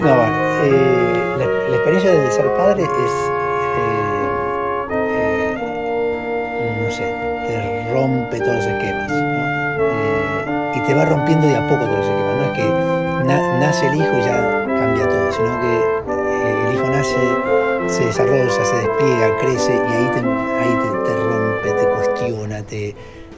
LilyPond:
<<
  \new Staff \with { instrumentName = "trumpet" } { \time 4/4 \tempo 4 = 86 dis''4 f''4 dis''2 | cis''2. dis''4 | f''1 | g''4 f''4 e''4 f''4 |
fis''4 g''2 a''4 | g''8 f''8 e''8 d''8 c''4 d''4 | e''4 f''8 e''8 d''4 c''4 | d''4 e''4 d''2 | }
  \new Staff \with { instrumentName = "horn" } { \time 4/4 ais'8 c''8 cis''2 c''4 | gis'2. a'4 | ais'1~ | ais'4 a'2.~ |
a'4 b'4 c''2 | b'8 a'8 g'4 a'4 g'4~ | g'4 c''8 a'8 b'4 a'4 | g'8 f'8 e'4 a'4 b'4 | }
  \new Staff \with { instrumentName = "trombone" } { \time 4/4 fis'4 gis'4 ais'4 gis'8 fis'8 | f'2. dis'4 | d'1~ | d'2 cis'4 d'4~ |
d'2 c'4 f'8 e'8 | d'4 e'2 d'4 | c'2 g'8 f'8 e'4 | d'4 c'2 b4 | }
  \new Staff \with { instrumentName = "tuba" } { \time 4/4 dis4 f4 fis4 gis4 | cis2 cis'4 c'4 | ais1 | g4 d4 a4 d'4 |
d4 g4 e4 f4 | g4 c'8 b8 a4 b4 | c'8 b8 a8 f8 g4 a4 | b4 c'4 fis4 gis4 | }
>>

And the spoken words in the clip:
No, a ver, eh, la, experiencia de ser padre es, eh, eh, no sé, te rompe todos los esquemas, ¿no? y te va rompiendo de a poco todos los esquemas, no es que nace el hijo y ya cambia todo, sino que eh, el hijo nace, se desarrolla, se despliega, crece y ahí te, ahí te, rompe, te cuestiona, te...